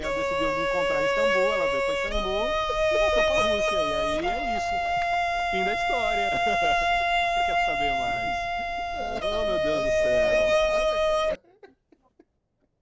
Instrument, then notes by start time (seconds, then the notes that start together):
violin
0.02 C#5
2.11 D#5
4.22 F5
9.21 D#5